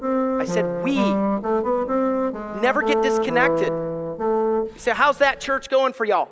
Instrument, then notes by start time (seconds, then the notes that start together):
bassoon
0.00 C4
0.46 F3
0.94 G3
1.42 A3
1.63 B3
1.86 C4
2.32 G#3
2.79 A3
3.26 E3
4.17 A3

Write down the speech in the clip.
I said, We never get disconnected. You say, How's that church going for y'all?